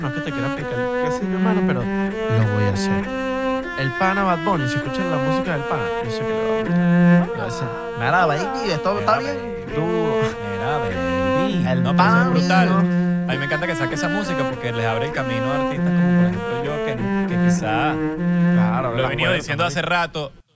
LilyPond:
\new Staff \with { instrumentName = "cello" } { \time 4/4 \tempo 4 = 99 d'8 cis'8 b4 fis4 g8 a8 | b8 g8 c'4 f'4 e'8 d'8 | c'4 ais4 a4 f4 | ais1 |
a4 ais4 c'4 f4~ | f2 f'8 e'8 d'8 c'8 | ais4 c'4 f4 ais8 a8 | g8 f8 dis4 f4 ais,4 | }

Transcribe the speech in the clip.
No es que te quiera picar, qué sé yo, hermano, pero lo voy a hacer. El pana Bad Bunny, si escuchas la música del pana, yo sé que le va a gustar. Alright, Mira, baby, esto está bien duro. Mira, baby. El no, pero eso es pana brutal. mío. A mí me encanta que saque esa música porque les abre el camino a artistas como, por ejemplo, yo, que, que quizá Claro, lo he venido diciendo hace rato.